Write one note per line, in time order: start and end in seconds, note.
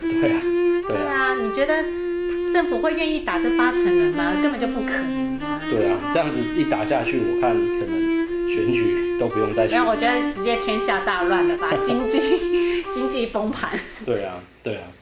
0.02 0.41 E4
0.41 0.82 F4
0.82 1.65 G4
1.65 3.31 F4
3.31 3.72 E4
3.72 4.12 F4
4.12 4.54 D4
4.55 5.38 C4
5.40 5.60 D4
5.60 5.78 D#4
5.78 5.99 F4
5.99 6.20 D4
6.20 7.03 D#4
7.04 7.87 F4
7.87 8.27 E4
8.27 9.30 F4
9.30 9.51 G4
9.52 9.70 F4
9.70 9.90 E4
9.93 10.34 D4
10.35 11.18 G4
11.18 11.58 F4
11.58 11.99 G4
11.99 12.39 A4
12.39 12.81 F4
12.84 13.26 G4